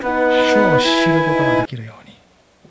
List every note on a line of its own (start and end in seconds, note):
0.00 0.83 B3
0.00 0.82 D#4
0.00 1.64 B4
0.00 0.84 F#5
0.82 1.23 E4
0.82 1.65 E4
0.82 1.65 G#5
1.25 1.65 D#4